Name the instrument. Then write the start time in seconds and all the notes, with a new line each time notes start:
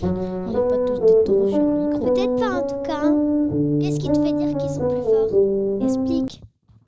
tuba
0.02 F#3
0.53 B3
1.00 A3
1.27 G3
1.51 D4
2.03 B3
2.52 C#4
2.99 D4
3.50 D3
4.05 D4
4.52 C#4
4.79 B3
5.04 A3
5.31 G3
5.80 C4